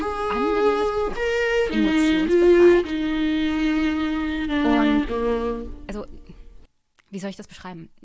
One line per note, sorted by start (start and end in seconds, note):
0.00 1.12 G#4
1.15 1.69 A#4
1.69 2.26 D#4
2.27 2.83 F4
2.84 4.48 D#4
4.48 5.04 D4
5.08 5.65 A#3